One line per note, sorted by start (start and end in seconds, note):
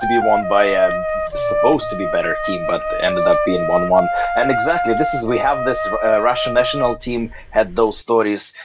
0.00 0.21 G5
0.21 0.42 F5
0.42 1.29 D#5
1.31 1.75 D5
1.77 3.05 D#5
3.05 3.46 D5
3.46 3.90 D#5
3.92 5.24 F5
5.25 7.00 D#5